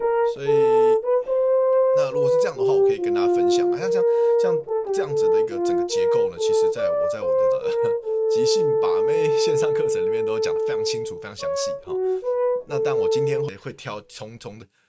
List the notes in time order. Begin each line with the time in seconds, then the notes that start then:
0.00 A#4
0.45 A4
1.03 B4
1.26 C5
2.11 B4
2.56 G4
2.97 F4
3.79 A#4
4.66 A4
4.85 G4
5.07 A4
5.49 F4
5.89 A#4
6.36 A4
6.76 D5
7.19 C5
7.61 A#4
8.03 A4
11.39 C#5
11.86 F#4
12.22 B4
12.69 A4